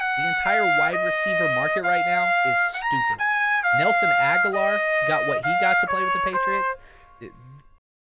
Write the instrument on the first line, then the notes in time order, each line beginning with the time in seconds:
trumpet
0.00 F#5
0.45 F5
0.91 D#5
1.83 F5
2.73 F#5
2.82 A#5
3.18 G#5
3.63 F5
4.52 D#5
5.43 F5
5.87 C#5
6.33 C5